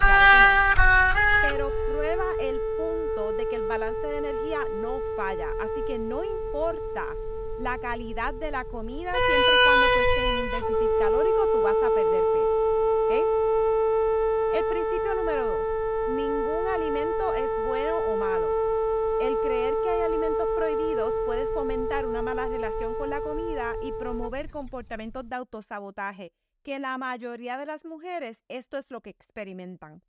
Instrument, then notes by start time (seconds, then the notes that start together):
oboe
0.00 G4
0.76 F#4
1.14 G#4
1.52 A4
9.13 B4
10.61 A4